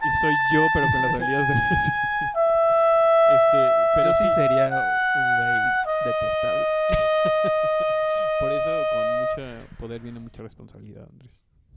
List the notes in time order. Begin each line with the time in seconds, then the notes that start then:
0.00 A5
1.19 G#5
2.34 E5
4.69 F#5
5.85 D#5